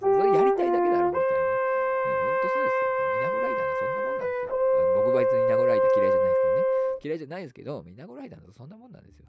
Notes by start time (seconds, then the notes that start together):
0.01 G4
0.57 F4
1.13 C5
4.20 B4
4.50 C5